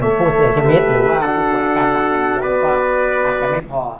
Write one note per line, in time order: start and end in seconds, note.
0.00 1.20 A3
0.00 0.61 A4
0.00 0.60 C#5
0.00 1.21 E5
0.61 1.21 G4
0.61 1.21 B4
1.20 2.40 D4
1.20 3.60 F#4
1.20 2.41 A4
1.20 2.41 F#5
2.41 3.60 B3
2.41 3.60 B4
2.41 3.60 D5